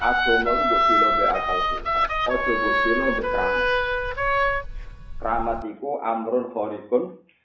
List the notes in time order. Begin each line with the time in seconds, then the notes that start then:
0.00 F#5
0.45 E5
1.33 D#5
1.84 E5
2.08 D#5
2.29 C#5
3.22 B4
4.16 C#5